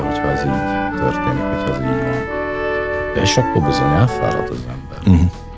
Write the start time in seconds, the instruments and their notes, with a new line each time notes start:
0.00 clarinet A3, bassoon D4, oboe A4, flute F#5
0.10 clarinet A4
0.26 clarinet D4
0.33 bassoon D3, clarinet B4
0.45 bassoon G3, clarinet D4, oboe B4, flute G5
0.90 bassoon F#3, oboe A4, flute A5
1.11 oboe D5
1.34 bassoon G3, oboe B4, flute E5
1.79 bassoon A3, clarinet C#4, oboe A4
2.26 bassoon D3, clarinet F#4, flute D5
3.16 bassoon D4, flute A5
3.35 bassoon C#4, clarinet E4
3.58 bassoon B3, clarinet D4, oboe D5, flute G5
4.04 bassoon A3, clarinet F#4, oboe C#5, flute F#5